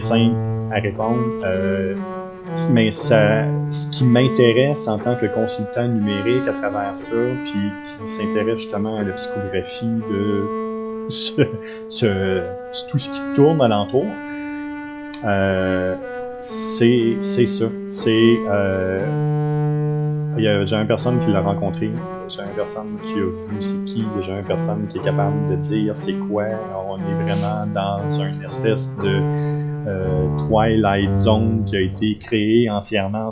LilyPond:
\new Staff \with { instrumentName = "double bass" } { \time 4/4 \tempo 4 = 60 a,4 a8 g8 fis8 e8 d4 | a4 b4 cis'4 d'4 | a4 b4 a2 | b4 cis'4 d'4. cis'8 |
b8 a8 g4 a4 d4~ | d4 e4 fis8 gis8 a8 g8 | fis8 e8 d4 g8 fis8 e4 | d8 c8 d4 d,4 g,4 | }